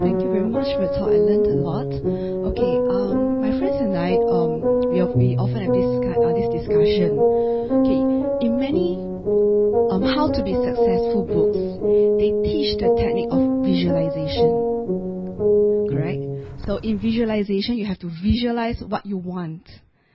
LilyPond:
\new Staff \with { instrumentName = "tuba" } { \time 4/4 \tempo 4 = 117 fis4 cis'4 gis4 cis4 | fis4 b4 c'4 cis'4 | ais4 b4 b,4 b4 | ais4 gis4 ais4 c'4 |
cis'4 fis4 gis4 ais8 c'8 | cis'8 b8 ais4 gis8 fis8 gis4~ | gis4 ais4 c'4 cis'4 | ais4 fis4 gis4 cis4 | }